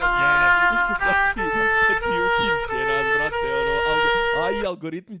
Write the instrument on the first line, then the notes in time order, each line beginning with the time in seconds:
oboe
0.00 F4
0.99 G4
1.37 A4
2.01 A#4
2.68 A4
3.31 A#4